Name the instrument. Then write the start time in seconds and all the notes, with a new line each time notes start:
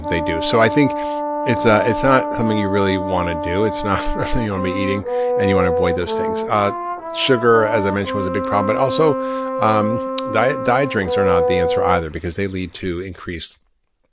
trombone
0.00 D4
4.53 C4
5.01 B3
6.03 A3
6.51 F4
6.98 E4
7.50 D4
8.01 C4
11.04 B3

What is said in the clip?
that they do. So I think it's uh, it's not something you really want to do. It's not, something you want to be eating, and you want to avoid those things. Uh, sugar, as I mentioned, was a big problem, but also um, diet diet drinks are not the answer either because they lead to increased